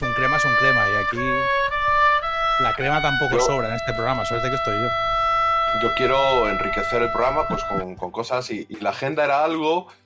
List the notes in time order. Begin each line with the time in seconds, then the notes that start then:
0.02 D5
1.16 C#5
1.70 D5
2.21 E5
2.79 F#5
3.37 E5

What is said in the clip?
un crema, es un crema. Y aquí la crema tampoco Yo- sobra en este programa, suerte que estoy yo. Yo quiero enriquecer el programa pues con, con cosas y, y la agenda era algo